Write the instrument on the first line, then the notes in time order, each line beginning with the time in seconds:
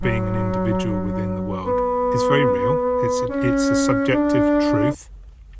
bassoon
0.01 F#3
1.63 B3
3.28 C#4
4.11 D4